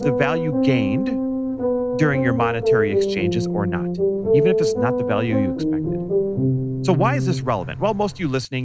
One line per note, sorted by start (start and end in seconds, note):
0.00 0.52 B3
0.52 1.58 C4
1.59 2.12 B3
2.12 2.37 C4
2.37 2.62 A#3
2.62 2.88 A3
2.90 3.17 G3
3.18 3.97 F3
3.97 4.24 G3
4.24 4.75 A3
4.75 5.28 B3
5.30 5.56 C4
5.56 5.83 D#3
5.85 6.09 F3
6.09 6.35 G3
6.36 7.42 C3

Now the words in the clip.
the value gained during your monetary exchanges or not, even if it's not the value you expected. So why is this relevant? Well, most of you listening,